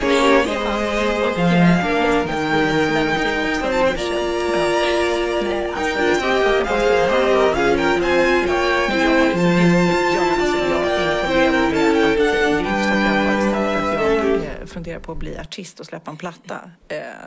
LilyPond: <<
  \new Staff \with { instrumentName = "violin" } { \time 4/4 \tempo 4 = 133 cis''4 dis''2 f''4~ | f''4 g''2.~ | g''16 a''16 g''16 ais''2.~ ais''16~ | ais''8. g''2 f''4 dis''16~ |
dis''8. f''8 g''8 gis''4 g''4~ g''16~ | g''8. a''2.~ a''16 | g''2 a''8 g''8 fis''4 | g''2 e''2 | }
  \new Staff \with { instrumentName = "violin" } { \time 4/4 gis'8 g'8 c''2. | ais'1 | c''8. d''2.~ d''16~ | d''8. ais'4 dis''4 c''4~ c''16~ |
c''16 ais'8 gis'8 ais'8 c''4 cis''4 c''16~ | c''2. d''4~ | d''4 c''8 ais'8 a'2 | b'2. a'8 g'8 | }
  \new Staff \with { instrumentName = "viola" } { \time 4/4 cis'4 gis'2. | d'4 dis'2.~ | dis'8. f'2.~ f'16~ | f'8. dis'8 f'8 g'4 gis'4 g'16~ |
g'8. f'2. e'16~ | e'8. f'2.~ f'16~ | f'4 e'2 d'4~ | d'2. cis'4 | }
  \new Staff \with { instrumentName = "cello" } { \time 4/4 ais4 gis2 f4 | ais4 dis2 dis'4 | c'8. ais2.~ ais16~ | ais8. dis'8 d'8 c'8 ais8 gis8 ais8 c'16~ |
c'8. cis'4 c'4 ais4 c'16~ | c'8. f4~ f16 f'8 e'8 d'8 c'8 | ais4 c'4 cis'4 d'4 | g2. a4 | }
>>